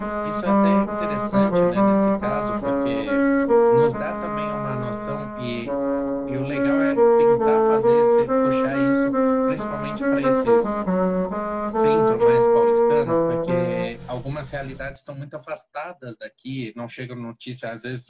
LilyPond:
\new Staff \with { instrumentName = "bassoon" } { \time 4/4 \tempo 4 = 138 gis4 g4 gis4 g8 f8 | g4 gis4 cis4 cis'4 | ais4 gis2.~ | gis4 cis2 cis'4 |
ais4 a4 ais4 c'4 | cis'4 c'4 gis4 cis'8 c'8 | ais8 gis8 fis4 gis4 a4 | ais2 e4 f4 | }